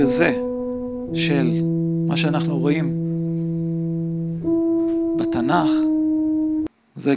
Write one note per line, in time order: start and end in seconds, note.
0.00 1.08 B3
1.08 4.41 E3
4.43 5.53 E4
5.53 6.64 D#4